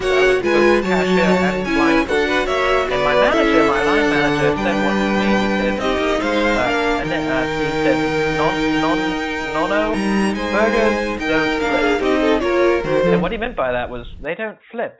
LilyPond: <<
  \new Staff \with { instrumentName = "violin" } { \time 4/4 \tempo 4 = 145 fis''4 gis''4 a''2 | gis''4 fis''4 e''4 d''4 | e''4 fis''2 g''4~ | g''2 dis''4 f''4~ |
f''4 g''2.~ | g''1 | ais''4 gis''2 g''4 | f''4 dis''4 cis''4 c''4 | }
  \new Staff \with { instrumentName = "violin" } { \time 4/4 cis''4 b'4 cis''2~ | cis''8 b'8 a'8 b'8 cis''4 b'4 | a'2. b'4~ | b'2 g'4 c''4 |
ais'1~ | ais'1~ | ais'4 c''2 ais'4~ | ais'8 gis'8 g'8 a'8 ais'4. a'8 | }
  \new Staff \with { instrumentName = "viola" } { \time 4/4 fis'4 f'4 fis'2 | e'4 fis'2. | e'4 d'2.~ | d'2 dis'2 |
d'4 dis'2.~ | dis'1~ | dis'1 | d'4 dis'4 f'4 fis'8 f'16 dis'16 | }
  \new Staff \with { instrumentName = "cello" } { \time 4/4 ais4 gis4 fis2 | cis'4 d'4 ais4 b4 | cis'4 d'4 d4 g4~ | g2 c'8 ais8 gis4 |
ais4 dis2.~ | dis2 dis'2 | g4 gis2 dis'4 | ais4 c'4 ais4 dis8 f8 | }
>>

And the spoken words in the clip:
I was both cashier and line cook. And my manager, my line manager, said once to me, he said, uh, and, uh, so he said, non, non, nono burgers don't flip. And what he meant by that was they don't flip.